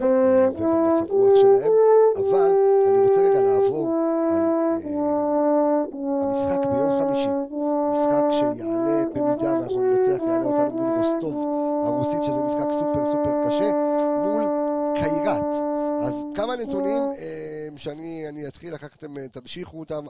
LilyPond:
\new Staff \with { instrumentName = "horn" } { \time 4/4 \tempo 4 = 112 c'4 e'4 g'4 a'4 | g'2. e'4~ | e'4 d'2 cis'4~ | cis'2 d'2 |
e'4 d'8 e'8 fis'4 e'8 d'8 | e'4 d'2.~ | d'1~ | d'2. cis'4 | }